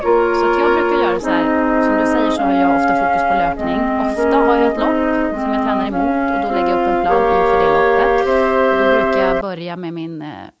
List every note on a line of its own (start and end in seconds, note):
0.00 1.21 A#3
0.00 1.20 F4
0.00 1.19 A#4
0.00 1.18 C#5
1.19 2.38 C4
1.19 2.37 D#4
1.19 7.07 G#4
1.19 2.37 D#5
2.37 3.55 C#4
2.37 3.54 F5
3.55 4.15 G#3
3.55 4.14 C4
3.55 5.91 D#5
4.14 4.74 A#3
4.14 4.73 C#4
4.74 5.30 C4
4.74 5.33 D#4
5.30 5.89 G#3
5.30 5.89 C4
5.89 6.47 C#4
5.89 6.48 C#4
5.89 8.27 F5
6.47 7.06 C4
6.47 7.06 F4
7.06 8.24 A#3
7.06 9.41 G4
7.06 8.24 C#5
8.24 9.41 C4
8.24 9.41 C5
8.24 9.41 E5